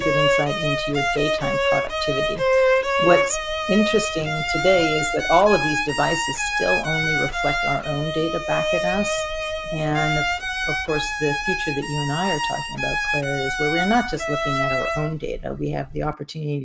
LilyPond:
\new Staff \with { instrumentName = "violin" } { \time 4/4 \tempo 4 = 127 cis''4 dis''4 f''8 dis''8 cis''4 | dis''4 c''4 cis''4 dis''4~ | dis''4 f''2 fis''8 gis''8~ | gis''8 ais''4 gis''4 fis''4 f''8~ |
f''8 dis''2.~ dis''8~ | dis''4 f''4 fis''4 gis''4~ | gis''4 ais''2 gis''4 | fis''2 e''2 | }